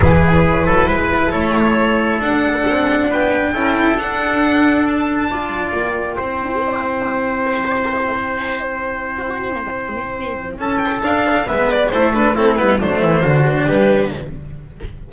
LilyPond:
<<
  \new Staff \with { instrumentName = "violin" } { \time 4/4 \tempo 4 = 136 b'2. cis''4~ | cis''4 fis''2 g''4~ | g''4 fis''2 a''4~ | a''4 g''2.~ |
g''1~ | g''1 | a''8 g''8 f''4 e''8 d''8 c''8 b'8 | a'8 b'8 c''2 b'4 | }
  \new Staff \with { instrumentName = "trumpet" } { \time 4/4 gis'4. a'8 b'4 a'4~ | a'2. b'4 | a'1 | d''2 c''2~ |
c''1~ | c''1 | a'2 b'4 a'4 | e'4 d'8 e'8 fis'4 g'4 | }
  \new Staff \with { instrumentName = "cello" } { \time 4/4 e'1~ | e'4 d'2. | e'4 d'2. | f'2 e'2~ |
e'1~ | e'1~ | e'4 d'4 b4 e'8 d'8 | c'8 b8 a4 d'2 | }
  \new Staff \with { instrumentName = "double bass" } { \time 4/4 e4. fis8 gis4 a4~ | a4 d'4 c'4 b4 | cis'4 d'2.~ | d'4 ais4 c'2~ |
c'1~ | c'1 | cis'4 d'4 gis4 a4~ | a8 g8 fis8 e8 d4 g4 | }
>>